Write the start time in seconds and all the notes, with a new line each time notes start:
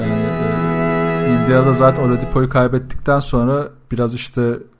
0.00 E3 B3 G#4 E5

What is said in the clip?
Yani e, India'da zaten Oladipo'yu kaybettikten sonra biraz işte